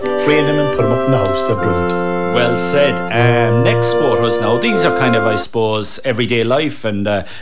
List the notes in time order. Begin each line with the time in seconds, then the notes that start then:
0.00 B3 D4 G4 D5
0.76 C4 E5
1.56 F3 A4 F5
3.11 A#2 A#3 F4 D5
3.90 A#3
4.65 A3 C4 F5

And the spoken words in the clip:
Frame them and put them up in the house. They're brilliant. Well said. Um, next photos now. These are kind of, I suppose, everyday life and uh,